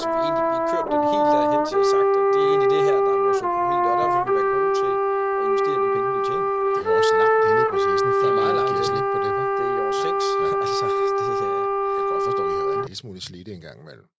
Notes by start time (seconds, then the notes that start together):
0.00 E4
0.86 D4
1.71 G4
3.42 F4
4.26 G4
6.84 A4
7.71 G4